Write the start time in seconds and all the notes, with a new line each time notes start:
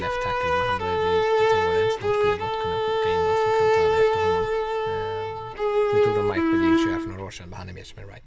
0.00 B4
0.79 A4
2.01 G#4
2.39 A4
5.57 G#4
6.34 E4